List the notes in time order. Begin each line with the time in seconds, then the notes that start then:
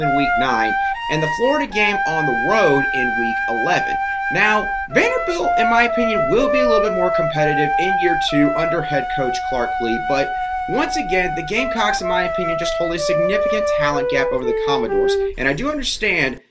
0.00 F5
0.45 G5
0.94 A#5
1.70 G#5
1.91 G5
4.89 E5
5.40 F5
5.87 E5
6.37 D5
6.84 E5
7.32 G5
8.28 E5
8.76 F#5
11.54 E5
11.76 F#5
11.87 G5
11.99 E5
12.96 D5
13.92 B4
14.42 A4
14.87 G4